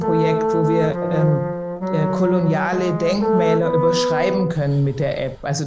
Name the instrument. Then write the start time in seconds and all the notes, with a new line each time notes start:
bassoon
0.00 A3
0.92 F3
1.79 F#3
2.70 G#3
3.20 A3
3.60 B3